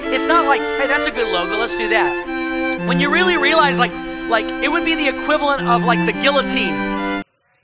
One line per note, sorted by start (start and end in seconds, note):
0.00 0.55 C#4
0.00 0.57 E4
0.00 0.86 A4
0.00 0.57 E5
0.55 1.11 D4
0.55 0.84 D4
0.55 1.12 F5
0.84 1.11 A#4
0.84 1.14 D5
1.12 1.69 E4
1.12 1.40 A4
1.12 6.66 C5
1.12 1.68 G5
1.41 1.68 G4
1.68 2.24 F4
1.68 2.23 A5
2.24 2.77 C4
2.24 2.80 E4
2.24 2.78 G5
2.77 3.05 F3
2.77 3.89 F4
2.77 3.89 A5
3.05 3.33 G3
3.33 3.61 A3
3.62 3.89 F3
3.89 5.57 C4
3.89 5.56 E4
3.89 5.57 G5
5.57 6.11 F3
5.57 5.86 F4
5.57 6.12 A5
5.86 6.13 E4
6.11 7.22 G3
6.11 6.39 D4
6.11 6.95 G5
6.39 6.67 C4
6.66 7.22 D4
6.66 7.22 B4
6.96 7.22 F5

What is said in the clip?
It's not like, hey, that's a good logo, let's do that. When you really realize, like, like it would be the equivalent of like the guillotine